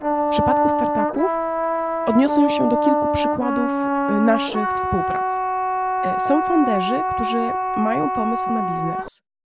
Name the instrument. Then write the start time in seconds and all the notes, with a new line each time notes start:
trombone
0.00 D4
1.14 E4
2.26 D4
3.39 C#4
4.53 F#4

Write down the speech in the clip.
W przypadku startupów odniosę się do kilku przykładów y, naszych współprac. Y, są fonderzy, którzy mają pomysł na biznes,